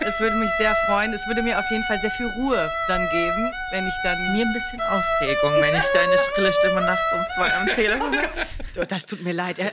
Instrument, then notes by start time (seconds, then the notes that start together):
violin
0.00 E5
0.98 F#5
2.52 E5
3.52 F#5
4.78 E5
5.26 D5
5.81 C#5
6.30 D5
6.80 E5
7.28 F#5